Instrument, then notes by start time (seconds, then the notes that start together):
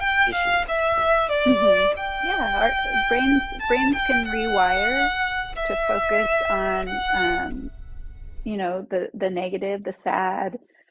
violin
0.00 G5
0.32 F5
0.68 E5
1.29 D5
1.96 G5
3.59 A5
3.92 G5
4.25 F#5
5.55 E5
6.85 F#5